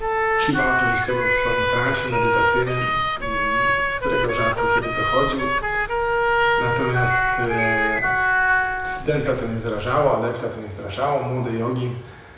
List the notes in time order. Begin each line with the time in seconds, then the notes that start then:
0.00 A4
0.53 F#4
1.08 B4
2.11 A#4
2.66 D#5
3.20 C#5
4.01 B4
4.27 C#5
4.55 A#4
4.81 D#5
5.38 C#5
5.61 G#4
5.89 A#4
6.93 F#4
7.49 G#4
8.01 F#4